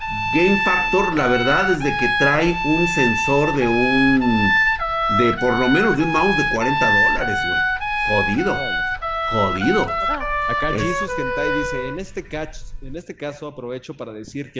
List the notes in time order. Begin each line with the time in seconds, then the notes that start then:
0.00 A5
1.16 F#5
1.79 G#5
2.38 A5
3.60 G#5
4.20 A5
4.79 E5
5.36 F#5
5.99 G#5
6.60 A5
7.20 F#5
7.80 G#5
8.37 F#5
9.01 E5
9.59 F#5
9.86 E5
10.19 D5
10.77 C#5
11.07 B4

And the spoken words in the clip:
Game Factor, la verdad es de que trae un sensor de un... De por lo menos de un mouse de 40 dólares, güey. Jodido. Jodido. Acá Es- Jesus Gentai dice, en este, catch, en este caso aprovecho para decir que